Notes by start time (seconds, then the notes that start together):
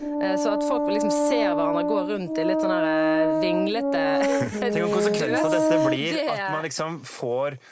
0.00 D4
2.24 D#4
3.72 C#4
4.52 G#3
5.23 D#4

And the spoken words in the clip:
Eh, så at folk liksom ser hverandre gå rundt i litt sånn her eh, vinglete Tenk om konsekvensen av dette blir Det- at man liksom får